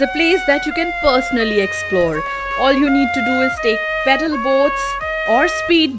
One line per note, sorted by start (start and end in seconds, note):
0.00 0.70 F#5
0.70 1.38 F5
1.38 2.10 D#5
2.14 2.85 C#5
2.85 3.56 F5
3.56 4.28 D#5
4.31 4.99 C#5
4.99 5.71 D#5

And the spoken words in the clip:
a place that you can personally explore. All you need to do is take pedal boats or speed